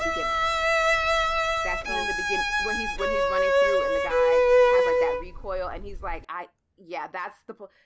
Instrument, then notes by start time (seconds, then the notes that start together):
violin
0.00 E5
1.84 G#5
2.98 C#5
4.10 B4